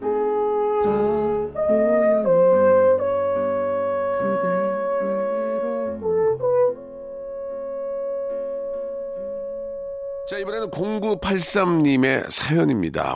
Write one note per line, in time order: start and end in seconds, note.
0.01 1.51 G#4
1.54 2.24 D#5
2.24 2.98 C5
2.98 5.98 C#5
6.01 6.39 A4
6.40 6.74 B4
6.74 11.98 C#5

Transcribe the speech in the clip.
다 보여요 그대 외로운 거 자, 이번에는 0983님의 사연입니다.